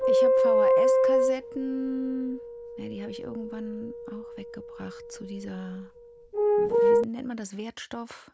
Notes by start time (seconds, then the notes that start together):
0.00 C5
1.39 A#4
6.33 G#4
6.70 A#4